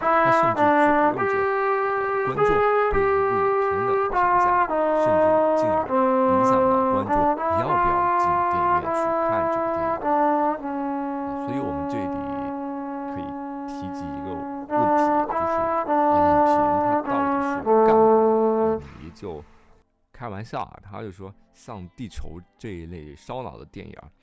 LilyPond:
\new Staff \with { instrumentName = "trombone" } { \time 4/4 \tempo 4 = 102 e'4 d'4 g'2 | gis'4 g'2 f'4 | dis'2 c'2 | d'8 e'8 f'2 e'4~ |
e'4 d'4 cis'2~ | cis'1~ | cis'4 d'4 e'4 d'4~ | d'4 cis'4 a2 | }